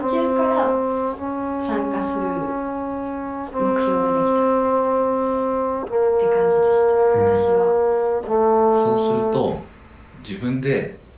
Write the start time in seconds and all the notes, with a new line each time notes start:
0.00 C4
1.17 C#4
3.51 C4
5.87 A#3
8.27 A3